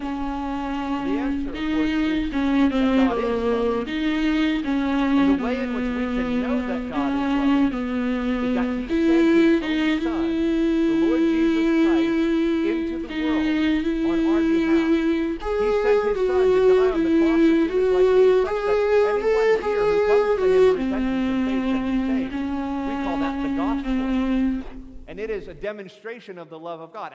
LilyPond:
\new Staff \with { instrumentName = "viola" } { \time 4/4 \tempo 4 = 78 cis'2 dis'4 cis'8 c'8 | ais4 dis'4 cis'4 b4~ | b4 cis'4 b4. e'8~ | e'8 dis'8 e'2.~ |
e'4 dis'4 e'2 | gis'4 fis'4 e'4 fis'4 | gis'4 a'8 gis'4 fis'8 c'4~ | c'4 cis'2 c'4 | }